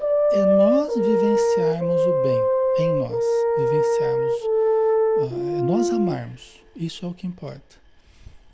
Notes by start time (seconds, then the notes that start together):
0.00 D5
0.88 A#4
1.78 C5
3.09 A#4
4.40 A4
5.31 F4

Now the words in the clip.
é nós vivenciarmos o bem em nós, vivenciarmos, uh, nós amarmos. Isso é o que importa.